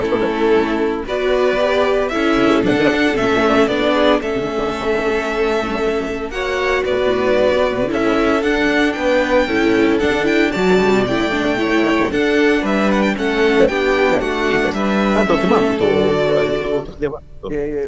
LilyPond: <<
  \new Staff \with { instrumentName = "violin" } { \time 4/4 \tempo 4 = 114 a'2 d''2 | e''4 fis''4 e''4 d''4 | e''1 | fis''4 d''2 e''4 |
fis''4 g''2 fis''8 g''8 | a''4 g''2 fis''4 | e''8 fis''16 g''16 fis''4 g''4 fis''4 | e''2 d''2 | }
  \new Staff \with { instrumentName = "violin" } { \time 4/4 e'2 b'2 | a'2.~ a'8 gis'8 | a'1 | cis''4 b'2 a'4~ |
a'4 b'4 a'2 | d''2 cis''4 a'4 | b'4 a'4 g'4 fis'4 | b'4 a'2. | }
  \new Staff \with { instrumentName = "viola" } { \time 4/4 cis'2 fis'4 g'4 | e'4 d'4 cis'4 d'4 | cis'1 | fis'2. e'4 |
d'2 e'4 d'8 e'8 | fis'4 e'8 d'8 e'4 d'4~ | d'4 cis'4 d'2~ | d'4 cis'4 fis'2 | }
  \new Staff \with { instrumentName = "cello" } { \time 4/4 a2 b2 | cis'4 d'4 a4 b4 | a1 | ais4 b2 cis'4 |
d'4 b4 cis'4 d'4 | fis8 g8 a2 d'4 | g4 a4 b4 a4 | g4 a4 d2 | }
>>